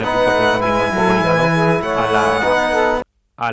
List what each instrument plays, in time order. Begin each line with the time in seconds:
0.00 cello B3, trombone D#4, saxophone B4, violin F#5
0.31 cello A3
0.59 trombone E4, violin G#5
0.66 cello G#3
0.92 cello F#3, saxophone A4
1.20 cello E3, saxophone B4
1.53 saxophone G#4
1.81 cello A3, saxophone C#5, violin F#5
2.40 cello B3, trombone D#4, saxophone B4
2.70 saxophone A4